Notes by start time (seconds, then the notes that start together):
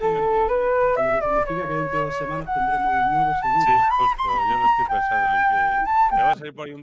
0.00 A4
0.48 B4
0.96 E5
1.20 D5
1.45 C#5
2.45 F#5
3.41 A5
3.90 B5
4.18 C6
4.27 B5
4.38 A#5
4.88 G5
5.85 A5
6.10 G5